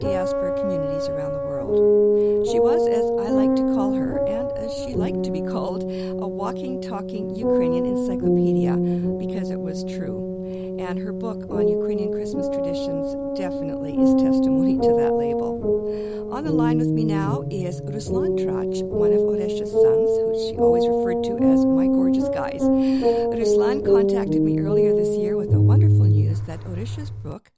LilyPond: \new Staff \with { instrumentName = "tuba" } { \time 4/4 \tempo 4 = 73 cis'2 gis4 ais4 | c'4 cis'4 fis2~ | fis4 b4 f4 fis4~ | fis2 gis4 cis'4~ |
cis'4 c'4 ais4 gis4 | dis4 cis4 fis4 gis4 | a4 ais4 c'4 cis'8 c'8 | ais8 gis8 g8 dis8 gis4 gis,4 | }